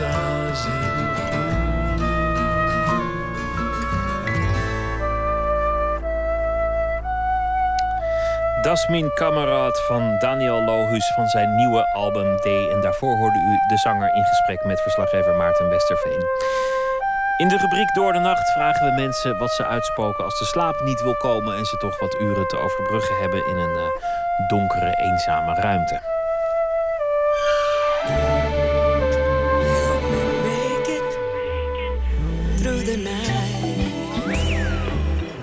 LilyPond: \new Staff \with { instrumentName = "flute" } { \time 4/4 \tempo 4 = 60 e''2 dis''4 cis''4~ | cis''4 d''4 e''4 fis''4 | e''4 d''4 e''4 f''4 | d''4 g''4 f''8 dis''8 d''4 |
c''4 g''4 f''4 dis''4 | d''2 c''2 | f''2 e''4 d''4 | e''8 d''8 c''4 b'2 | }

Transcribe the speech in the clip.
alles even goed. Dasmin Kameraad van Daniel Lohus van zijn nieuwe album D. En daarvoor hoorde u de zanger in gesprek met verslaggever Maarten Westerveen. In de rubriek Door de Nacht vragen we mensen wat ze uitspoken als de slaap niet wil komen en ze toch wat uren te overbruggen hebben in een uh, donkere, eenzame ruimte. Through the night.